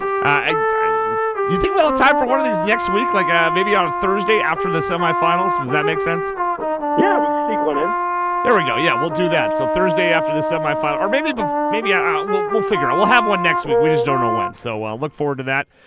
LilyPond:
\new Staff \with { instrumentName = "trombone" } { \time 4/4 \tempo 4 = 132 g'4 a'2 g'4 | c'8 d'8 dis'4 f'2~ | f'2 g'4 f'4~ | f'8 g'16 gis'16 g'4 f'8 dis'8 d'4~ |
d'4 f'2. | dis'1~ | dis'4 d'4 g'4 gis'8 g'8 | f'2 ais4 f'4 | }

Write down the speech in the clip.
I, I, do you think we'll have time for one of these next week? Like uh, maybe on a Thursday after the semifinals? Does that make sense? Yeah, we can sneak one in. There we go. Yeah, we'll do that. So Thursday after the semifinal, or maybe maybe uh, we'll we'll figure out. We'll have one next week. We just don't know when. So uh, look forward to that.